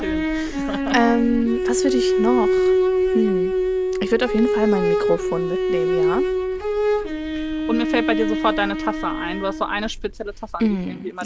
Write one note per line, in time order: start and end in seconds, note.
0.00 0.47 D#4
0.52 1.46 C#4
1.46 4.24 F#4
4.24 5.18 G#4
5.18 6.59 F#4
6.60 7.04 G#4
7.04 9.86 D#4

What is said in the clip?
Schön. ähm, was würde ich noch? Hm. Ich würde auf jeden Fall mein Mikrofon mitnehmen, ja. Und mir fällt bei dir sofort deine Tasse ein. Du hast so eine spezielle Tasse angegeben, mm, wie immer.